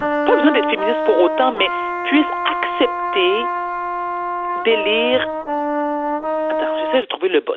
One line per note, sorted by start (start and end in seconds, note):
0.00 0.77 D4
0.77 1.54 D#4
1.57 4.68 F4
4.68 5.45 D#4
5.45 6.21 D4
6.21 7.00 D#4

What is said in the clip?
pas besoin d'être féministe pour autant, mais puisse accepter d'élire Attends, j'essaie de trouver le bon.